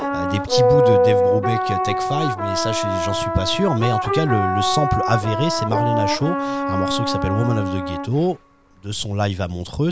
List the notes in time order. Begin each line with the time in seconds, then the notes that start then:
0.00 C#4
0.47 B3
1.42 F#4
2.38 E4
3.80 F#4
4.06 G4
4.28 F#4
5.23 E4
5.73 D4
6.20 C#4